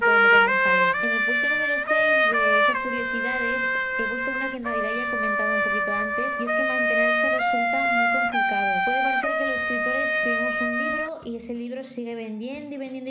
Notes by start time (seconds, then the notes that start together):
0.01 A#4
0.47 C5
0.93 D5
1.86 D#5
2.33 D5
2.74 C5
4.64 D5
6.46 D#5
7.38 F5
8.32 G5
9.23 D#5